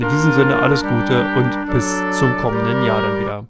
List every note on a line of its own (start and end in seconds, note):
0.00 0.81 A#3
0.00 2.48 D4
0.00 0.83 F4
0.00 1.66 A#4
0.81 1.64 G3
0.81 1.66 G4
1.66 2.51 F#3
1.66 2.46 A4
1.66 3.32 D5
2.46 3.32 G3
2.46 3.32 G4
2.46 3.30 A#4